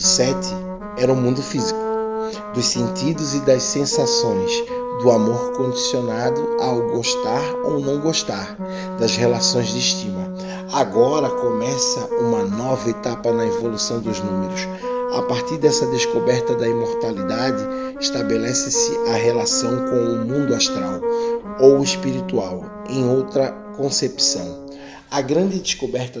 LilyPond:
\new Staff \with { instrumentName = "bassoon" } { \time 4/4 \tempo 4 = 77 fis4 gis4 a4 gis8 fis8 | gis4 ais4 b2 | ais4 b4 gis4 fis4~ | fis2 b4. ais8 |
gis4 ais8 gis8 fis4 b4 | ais2 c'4 cis'4 | ais4 c'4 cis'8 c'8 ais8 gis8 | fis4 gis2 cis4 | }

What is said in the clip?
sete era o mundo físico, dos sentidos e das sensações, do amor condicionado ao gostar ou não gostar, das relações de estima. Agora começa uma nova etapa na evolução dos números. A partir dessa descoberta da imortalidade, estabelece-se a relação com o mundo astral ou espiritual, em outra concepção. A grande descoberta